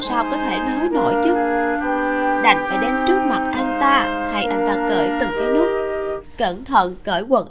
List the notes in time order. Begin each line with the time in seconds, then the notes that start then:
0.00 G#3 D#4 C5 G#5
0.89 A#3 D4 A#4 F5
1.34 G#4
1.79 B3 G4 G5
2.68 C4 D#4
3.53 G#3 C5 F5
4.41 A#3 D4 A#4
5.31 D#3 G4 D#5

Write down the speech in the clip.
sao có thể nói nổi chứ? Đành phải đến trước mặt anh ta, thay anh ta cởi từng cái nút. Cẩn thận cởi quần